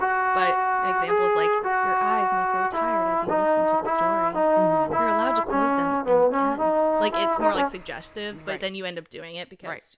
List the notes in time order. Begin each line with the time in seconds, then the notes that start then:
0.00 F#4
1.07 G#4
1.63 F#4
2.72 E4
3.29 D#4
3.85 E4
4.34 D#4
4.91 E4
5.50 C#4
6.05 B3
6.31 C#4
6.58 D#4
7.12 E4
7.40 D#4
7.56 C#4